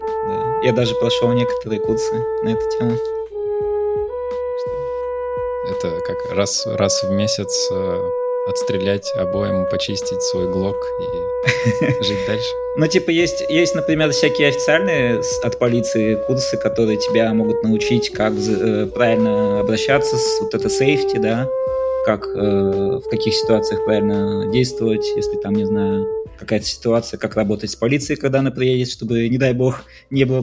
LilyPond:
\new Staff \with { instrumentName = "horn" } { \time 4/4 \tempo 4 = 73 a'4 b'4 a'2 | gis'4 b'2. | cis''4 b'2 cis''4 | b'1 |
cis''4 b'2 cis''4~ | cis''8 b'8 ais'8 gis'8 fis'4 b'4 | a'4 g'4 c''4 g'4 | a'2 gis'4 a'4 | }